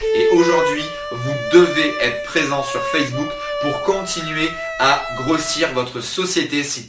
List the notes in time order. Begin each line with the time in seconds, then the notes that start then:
0.01 A4
0.36 B4
0.75 D5
2.32 C#5
3.10 D5
3.90 E5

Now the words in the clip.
Et aujourd'hui, vous devez être présent sur Facebook pour continuer à grossir votre société si